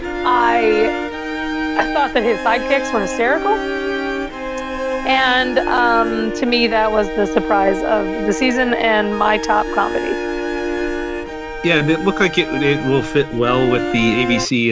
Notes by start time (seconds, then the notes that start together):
0.00 D4 F4 A#4 F5
1.10 D#4 G5
2.15 C4 C5 G#5
3.22 C#4 G4 G5
4.29 C4 C5 G#5
5.38 D4 F4 A#4
6.44 D#4 G5
9.11 G#5
9.64 D4 F4
11.26 D#4 G5
13.42 D4 F4 F5
13.95 C4 C5